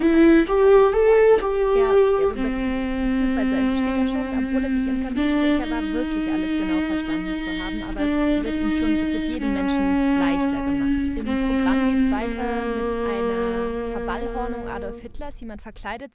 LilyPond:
\new Staff \with { instrumentName = "viola" } { \time 4/4 \tempo 4 = 128 e'4 g'4 a'4 g'4~ | g'4 c'2.~ | c'2. d'4 | dis'1~ |
dis'4 d'4 dis'2 | cis'1 | c'2 ais2~ | ais1 | }